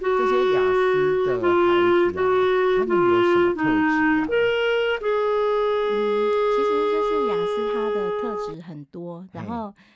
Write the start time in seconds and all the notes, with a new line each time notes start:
0.00 F#4
1.40 F4
2.14 F#4
2.86 F4
3.55 D#4
4.28 A#4
5.00 G#4